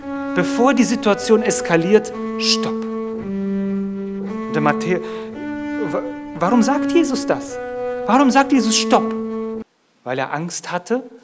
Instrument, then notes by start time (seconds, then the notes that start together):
double bass
0.00 C#4
1.08 B3
2.13 A3
3.20 G3
4.29 A3
5.34 D4
6.41 C#4
7.48 B3
8.55 A3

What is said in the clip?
Bevor die Situation eskaliert, stopp. Und der Matthäus, warum sagt Jesus das? Warum sagt Jesus Stopp? Weil er Angst hatte,